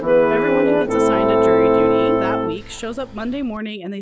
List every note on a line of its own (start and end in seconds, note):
0.00 0.85 E3
0.00 0.43 B3
0.00 0.88 G#4
0.00 0.87 B4
0.45 0.65 C4
0.65 0.84 D4
0.84 2.55 A2
0.84 2.53 C4
0.84 2.57 E4
0.84 2.56 A4